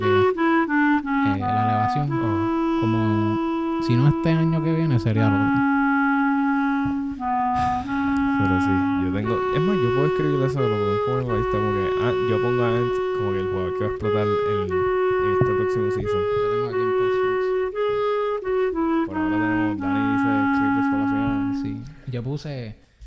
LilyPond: \new Staff \with { instrumentName = "clarinet" } { \time 4/4 \tempo 4 = 88 fis'8 e'8 d'8 cis'8 b4 e'4~ | e'2.~ e'8 cis'8~ | cis'2~ cis'8 b4 cis'8~ | cis'4. fis'2 gis'8~ |
gis'8 fis'2.~ fis'8~ | fis'8 gis'4 fis'2 gis'8~ | gis'8 fis'4. gis'4 fis'8 e'8 | dis'4 cis'2. | }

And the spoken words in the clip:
que eh, la elevación, como si no este año que viene sería el otro. Pero sí, yo tengo... Es más, yo puedo escribir eso, lo podemos poner en la lista. Como que ah, yo pongo a Ant como que el jugador que va a explotar en, en este próximo season. Yo tengo aquí en Post Notes. Sí. Por ahora tenemos... Dani dice Clippers para la final. Sí. Yo puse.